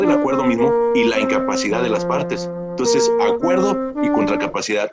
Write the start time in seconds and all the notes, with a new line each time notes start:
0.00 D4
0.28 C4
0.56 A#3
1.12 C4
1.69 F3
2.82 A#3
3.39 C4
3.93 D4